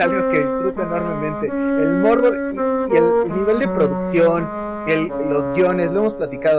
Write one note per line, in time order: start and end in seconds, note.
0.00 0.72 C4
0.75 1.46 G#3
1.46 2.54 C#4
2.56 2.88 C4
2.88 3.24 A#3
3.29 3.62 G#3
3.62 4.35 F#3
4.36 5.07 G#3
5.07 6.52 C#3